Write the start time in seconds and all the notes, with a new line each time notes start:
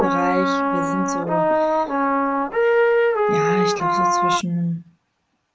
0.00 C#4
1.27 D#4
1.87 C#4
2.52 A#4
3.15 G#4
3.79 F4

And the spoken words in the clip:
Bereich, wir sind so, ja, ich glaube so zwischen